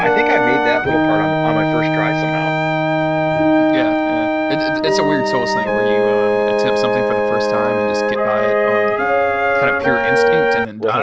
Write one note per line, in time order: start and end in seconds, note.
0.00 0.84 A#3
0.00 0.83 D4
0.00 5.64 A#4
0.00 0.86 F#5
0.84 3.35 D#3
0.84 8.13 D#4
0.84 4.82 G5
3.36 4.81 D#4
4.81 5.65 G3
4.81 5.66 A#5
5.64 8.97 G#3
5.64 8.97 C5
5.64 8.16 G#5
8.15 9.81 G#4
8.15 8.97 D#5
8.97 9.81 C#4
8.97 10.64 C#5
8.97 9.81 F5
9.82 10.65 A#3
9.82 10.65 A#4
9.82 10.65 G5